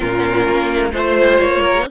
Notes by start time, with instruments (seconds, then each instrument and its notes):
0.00 cello A#2, viola C#4, violin F4 A#4
0.46 cello A#3
0.92 cello A3, viola F4, violin C5
1.39 cello A#3, violin C#5
1.61 violin A#4